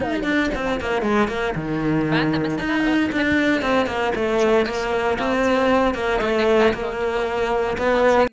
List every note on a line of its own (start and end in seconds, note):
0.00 0.23 D#4
0.23 0.49 D4
0.54 0.80 C4
0.80 1.02 A#3
1.02 1.27 G#3
1.28 1.54 A#3
1.55 2.58 D#3
2.58 3.10 D#4
3.12 3.61 D4
3.61 3.86 C4
3.86 4.12 A#3
4.15 4.66 A3
4.66 5.17 A#3
5.19 5.94 C4
5.94 6.20 A#3
6.21 6.73 A3
6.73 7.77 A#3
7.77 8.28 B3